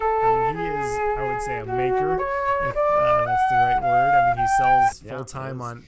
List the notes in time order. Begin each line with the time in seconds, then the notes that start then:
0.00 A4
0.53 G#4
1.65 F#4
2.18 C#5
2.74 D5
3.26 F#5
3.80 F5
4.36 G5